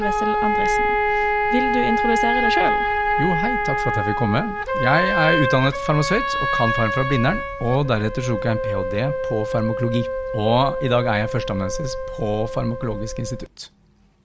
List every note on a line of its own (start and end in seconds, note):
0.00 4.66 G#4
4.66 5.70 C5
5.71 7.78 C#5
7.78 13.46 C5